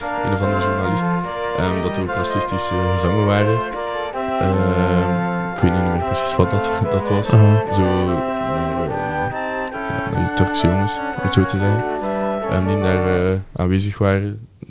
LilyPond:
<<
  \new Staff \with { instrumentName = "clarinet" } { \time 4/4 \tempo 4 = 145 f''2. d''4 | dis''4 f''8 dis''8 d''2 | c''4 d''4 e''4 f''4~ | f''2~ f''8 e''4 f''8~ |
f''8 e''8 d''8 c''4 d''4 e''8~ | e''4. g''4 a''4 g''8~ | g''8 fis''4 e''8 fis''2~ | fis''4 e''4. d''4. | }
  \new Staff \with { instrumentName = "flute" } { \time 4/4 ais'4 c''4 ais'8 a'8 ais'4~ | ais'4 c''4 ais'2 | c''4 ais'8 a'8 g'4 a'4~ | a'4. g'2 a'8~ |
a'8 b'4 a'4. g'4~ | g'2.~ g'8 a'8~ | a'2. cis''4 | fis'4 b'4 a'2 | }
  \new Staff \with { instrumentName = "trombone" } { \time 4/4 d'4 c'4 f'2 | g'4 f'2.~ | f'2 c'2~ | c'4. d'4 c'4.~ |
c'8 b4 e'4 d'4 c'8~ | c'4. d'4 dis'4 e'8~ | e'8 d'2~ d'8 cis'4 | d'2 cis'4 fis'4 | }
  \new Staff \with { instrumentName = "cello" } { \time 4/4 ais4 a4 f4 ais4 | a8 g8 a4 ais2 | a4 ais4 c'4 f4~ | f4. b4 c'4 a8~ |
a8 gis4 a4 b4 c'8~ | c'4. b4 c'4 cis'8~ | cis'8 d'2 cis'8 b8 ais8 | b8 a8 g4 a4 d4 | }
>>